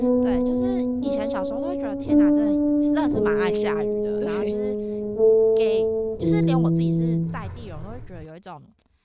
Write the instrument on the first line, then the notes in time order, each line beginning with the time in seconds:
tuba
0.00 B3
1.02 C#4
2.08 D4
3.13 G#3
5.15 A3
6.21 E3